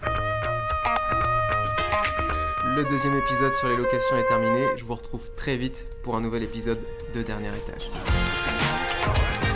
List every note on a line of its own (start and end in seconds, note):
0.02 2.83 D#5
2.83 3.78 C#5
3.82 4.76 C5
4.76 9.51 A#4